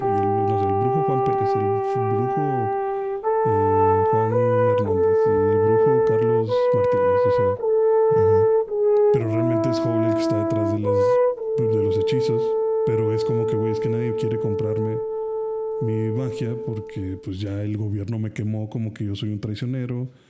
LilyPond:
\new Staff \with { instrumentName = "horn" } { \time 4/4 \tempo 4 = 111 g'1~ | g'2 a'2 | b'4 a'2. | b'2 a'2 |
gis'4 e'2. | b'4 a'2.~ | a'1~ | a'1 | }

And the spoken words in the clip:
Y el, no sé, el brujo Juan Pérez, el brujo eh, Juan Hernández y el brujo Carlos Martínez. O sea, pero realmente es Howl el que está detrás de, las, de los hechizos. Pero es como que, güey, es que nadie quiere comprarme mi magia porque pues ya el gobierno me quemó como que yo soy un traicionero,